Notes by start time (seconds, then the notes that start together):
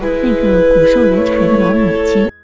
0.00 G#3 E4 B4
1.15 A3 C#5
1.73 A4